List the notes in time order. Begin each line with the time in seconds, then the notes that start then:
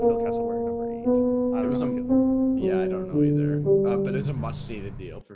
0.00 A#3
1.04 B3
2.09 C4
2.60 F#3
3.11 D3
3.64 G3